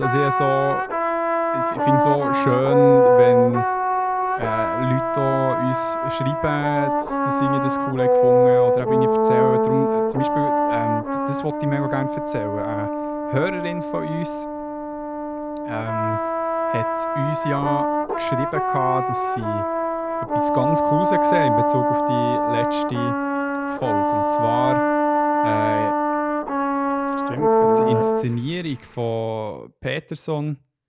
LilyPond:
\new Staff \with { instrumentName = "trombone" } { \time 4/4 \tempo 4 = 68 fis'4 e'4 d'8 cis'8 b4 | fis'4 e'2~ e'8 d'8 | cis'4 b4 a4. d'8~ | d'8 cis'8 d'2.~ |
d'2 e'2 | d'8 e'8 fis'4 e'4 d'4~ | d'2 cis'4 d'4~ | d'2 cis'4 a4 | }